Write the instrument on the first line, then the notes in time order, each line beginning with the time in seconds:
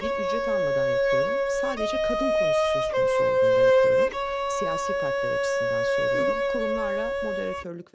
violin
0.00 C#5
1.76 D#5
2.93 C5
4.12 C#5